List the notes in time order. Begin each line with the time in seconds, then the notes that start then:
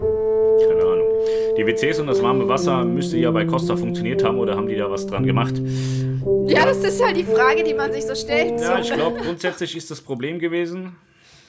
0.00 A3
2.06 G3
2.58 F3
3.09 E3
3.61 F3
4.12 G3
5.17 C3
6.24 G3
7.26 A3
8.28 A#3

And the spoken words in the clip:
Keine Ahnung. Die WCs und das warme Wasser müsste ja bei Costa funktioniert haben oder haben die da was dran gemacht? Ja, ja. das ist halt die Frage, die man sich so stellt. Ja, so. ich glaube, grundsätzlich ist das Problem gewesen,